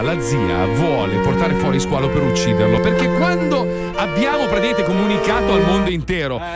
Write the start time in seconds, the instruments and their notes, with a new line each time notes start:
0.00 cello A#3, viola C#4, violin F4 A#4
0.99 cello F#3, violin A#4
1.97 cello F3, viola F4, violin A4 C5
3.92 cello A#3, violin A#4 D5
4.90 cello A3, viola G4, violin D#5
5.39 cello G3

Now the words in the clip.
la zia vuole portare fuori Squalo per ucciderlo. Perché quando abbiamo praticamente comunicato al mondo intero